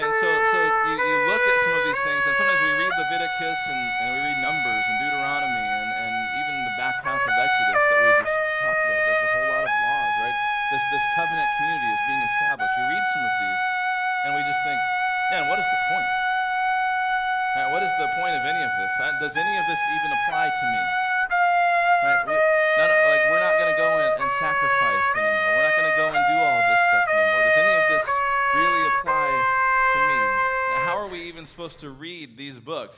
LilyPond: \new Staff \with { instrumentName = "trumpet" } { \time 4/4 \tempo 4 = 62 a'4 b'4 cis''4 fis''4~ | fis''2.~ fis''16 cis''16 fis''8 | d''8 dis''4. gis''2~ | gis''4 fis''2.~ |
fis''1 | gis''4 fis''4 f''4 dis''4~ | dis''4 cis''4 dis''4 f''4 | dis''4 cis''4 c''2 | }